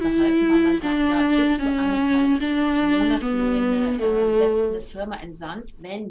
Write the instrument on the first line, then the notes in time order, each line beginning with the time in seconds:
viola
0.00 E4
0.83 D4
1.59 C#4
2.40 D4
3.21 B3
3.99 A3